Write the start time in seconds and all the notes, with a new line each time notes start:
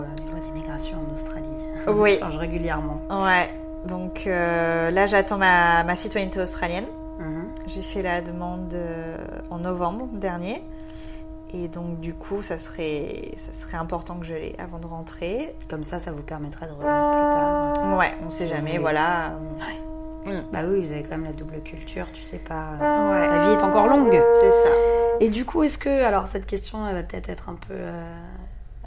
0.00 D#4
16.81 D4
17.99 D#4
22.79 D4
24.01 A#3